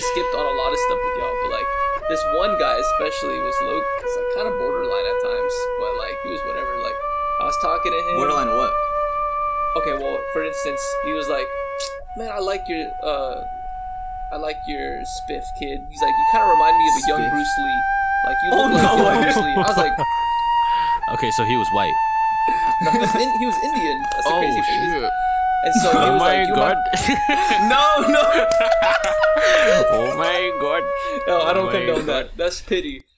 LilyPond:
\new Staff \with { instrumentName = "flute" } { \time 4/4 \tempo 4 = 60 b'4. cis''8 dis''4 cis''4 | b'2 cis''4 d''4~ | d''2 cis''2 | fis''1 |
a''4 g''2. | ais''4 a''2. | gis''4 fis''2 gis''4 | e''4 dis''4 cis''2 | }